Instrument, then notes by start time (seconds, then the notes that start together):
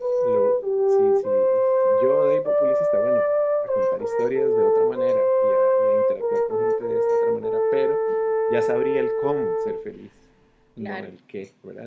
horn
0.00 B4
0.62 G4
1.23 C5
2.45 D5
3.67 C5
4.00 A#4
4.34 A4
4.94 C5
6.19 A#4
6.49 A4
6.81 A#4
7.41 A4